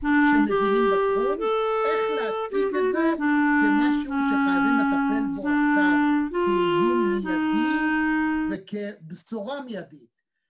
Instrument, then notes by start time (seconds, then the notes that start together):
clarinet
0.02 D4
0.47 G4
1.38 A4
2.51 G4
2.71 F#4
2.93 E4
3.17 D4
4.06 C#4
5.41 D4
6.31 F4
7.22 D#4